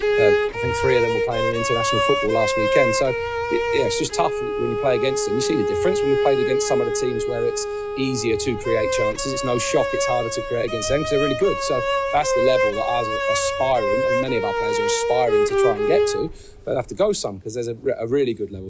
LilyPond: \new Staff \with { instrumentName = "violin" } { \time 4/4 \tempo 4 = 118 gis'4 ais'4. c''8 cis''4~ | cis''8 c''4. ais'2 | gis'1~ | gis'1~ |
gis'4 c''4 cis''2~ | cis''4 dis''4. cis''4. | c''4 cis''2 c''4 | ais'2 gis'8 g'8 gis'4 | }